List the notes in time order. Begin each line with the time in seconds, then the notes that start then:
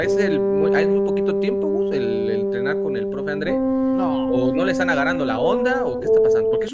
0.01 G3
3.46 C4
5.36 B3
6.04 A3